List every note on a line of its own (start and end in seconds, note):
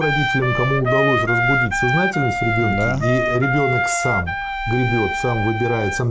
0.00 0.41 G5
0.41 0.84 D5
0.84 1.26 D#5
1.26 1.69 F5
1.70 2.12 G5
2.13 2.98 F5
3.00 3.40 D#5
3.40 4.26 F5
4.26 6.05 G5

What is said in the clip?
родителям, кому удалось разбудить сознательность в ребенке, да. и ребенок сам гребет, сам выбирает, сам